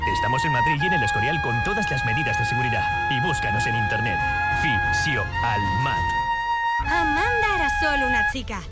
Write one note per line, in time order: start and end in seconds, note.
0.00 0.76 A#5
0.78 5.31 G#5
5.31 6.83 A#5
6.84 8.32 G#5